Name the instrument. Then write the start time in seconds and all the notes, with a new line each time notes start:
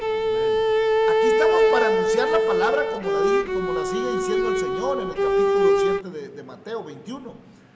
violin
0.00 A4
3.03 G4
3.46 F#4
5.15 G4